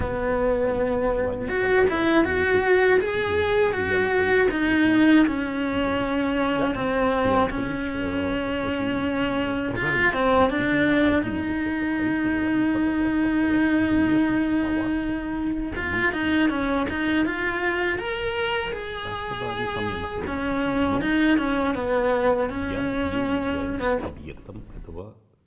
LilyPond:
\new Staff \with { instrumentName = "cello" } { \time 4/4 \tempo 4 = 80 b2 fis'8 e'8 fis'4 | gis'4 fis'4 dis'4 cis'4~ | cis'4 c'4 cis'2~ | cis'4 f'8 c'8 d'4 dis'4~ |
dis'1~ | dis'4 f'8 dis'8 cis'8 dis'8 f'4 | ais'4 gis'2 cis'4 | dis'8 cis'8 b4 cis'4.~ cis'16 b16 | }